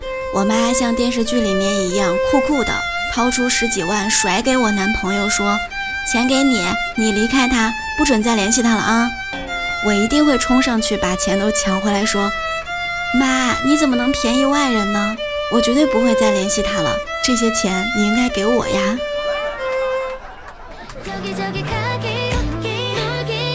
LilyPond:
\new Staff \with { instrumentName = "violin" } { \time 4/4 \tempo 4 = 95 c''2 d''4 c''4 | f''4 g''4 a''4 g''4 | f''4 g''4 f''4 g''4 | a''4 g''2 f''4 |
e''4 d''2 e''4 | f''4 e''4 d''4 e''4 | d''4 c''4 d''4 e''4 | f''4 d''8 c''8 d''4 c''4 | }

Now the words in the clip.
我妈像电视剧里面一样酷酷的掏出十几万甩给我男朋友说。钱给你，你离开他，不准再联系他了啊！我一定会冲上去把钱都抢回来，说：“妈，你怎么能便宜外人呢？我绝对不会再联系他了，这些钱你应该给我呀！”